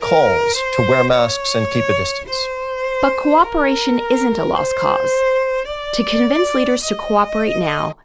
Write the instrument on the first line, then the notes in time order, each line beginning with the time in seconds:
violin
0.00 A#4
0.54 C5
1.11 C#5
2.26 C5
3.43 A#4
4.54 C5
5.64 D5
6.81 D#5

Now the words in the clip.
calls to wear masks and keep a distance. But cooperation isn't a lost cause. To convince leaders to cooperate now,